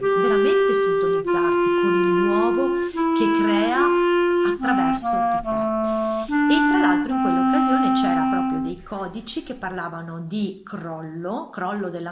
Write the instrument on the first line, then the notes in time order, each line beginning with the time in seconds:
clarinet
0.00 G4
1.24 F4
2.93 E4
3.73 F4
4.57 C4
5.01 A#3
5.43 A3
6.28 D4
7.07 C4